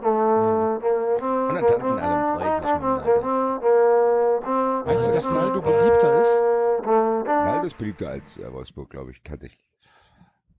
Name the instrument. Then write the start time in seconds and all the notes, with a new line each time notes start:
trombone
0.00 A3
0.80 A#3
1.19 C4
1.59 A#3
1.79 C4
2.00 D4
2.42 D#4
2.63 D4
2.80 C4
3.04 A#3
3.21 C4
3.61 A#3
4.44 C4
4.85 A#3
5.21 C4
5.62 A#3
6.85 A3
7.26 D4